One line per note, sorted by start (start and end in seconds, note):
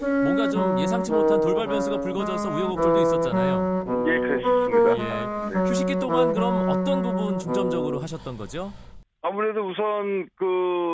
0.00 0.54 C#4
0.54 1.08 F#3
1.08 1.63 D#3
1.64 2.17 C#3
2.17 2.72 G#3
2.75 3.30 E3
3.31 3.84 F#3
3.84 4.40 B2
4.42 4.70 B3
4.70 4.96 A#3
4.96 5.52 G#3
5.53 6.06 F#3
6.06 6.34 E3
6.35 7.44 F#3
7.44 7.99 B2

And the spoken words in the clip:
뭔가 좀 예상치 못한 돌발 변수가 불거져서 우여곡절도 있었잖아요. 예, 그랬었습니다. 예. 네. 휴식기 동안 그럼 어떤 부분 중점적으로 하셨던 거죠? 아무래도 우선 그